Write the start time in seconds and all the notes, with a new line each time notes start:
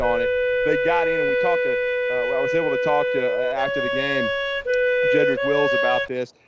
0.01 B4
3.56 C#5
4.65 B4
5.36 C#5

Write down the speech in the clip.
on it. They got in, and we talked to. Uh, I was able to talk to uh, after the game Jedrick Wills about this.